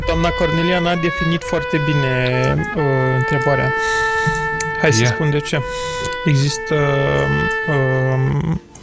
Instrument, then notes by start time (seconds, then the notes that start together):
oboe
0.01 B4
0.93 C#5
1.41 B4
2.31 A4
2.56 G#4
2.77 A4
5.52 B4
6.47 A4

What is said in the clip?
doamna Cornelia n-a definit foarte bine uh, întrebarea. Hai să Ia. spun de ce. Există um,